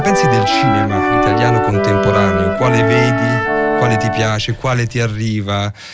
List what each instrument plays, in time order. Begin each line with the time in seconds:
0.00 bassoon B3, clarinet G4, oboe D5, flute G5
0.43 bassoon C#4, clarinet E4, oboe E5
0.88 bassoon D4, clarinet F#4, oboe D5, flute F#5
1.31 oboe A4
1.70 bassoon G3, clarinet G4, oboe B4, flute E5
2.56 bassoon A3, clarinet C#4, oboe A4
3.42 bassoon D3, clarinet A3, flute F#5